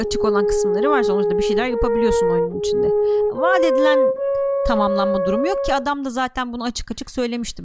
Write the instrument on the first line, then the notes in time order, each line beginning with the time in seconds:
horn
0.00 G#4
1.66 A#4
2.50 G#4
3.34 C5
4.15 C#5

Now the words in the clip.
Açık olan kısımları var. Sonuçta bir şeyler yapabiliyorsun oyunun içinde. Vaat edilen tamamlanma durumu yok ki adam da zaten bunu açık açık söylemişti.